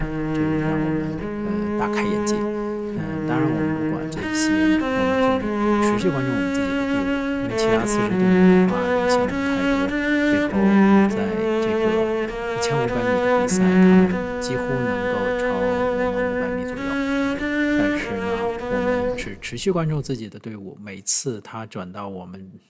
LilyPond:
\new Staff \with { instrumentName = "cello" } { \time 4/4 \tempo 4 = 100 dis2 gis2~ | gis4 dis2 dis'4 | c'4 gis4 cis'2~ | cis'8 a8 gis8 fis4 b4 cis'8~ |
cis'8 d'4 g4 a4.~ | a8 ais4 b4 fis4 b8~ | b1 | cis'4 d'4 ais4 b4 | }